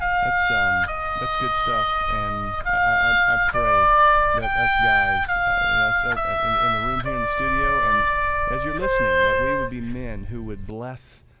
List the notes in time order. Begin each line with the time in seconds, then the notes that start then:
0.00 F5
0.87 D#5
2.64 F5
3.53 D5
4.41 G5
5.27 F5
6.15 E5
7.04 D5
8.80 C5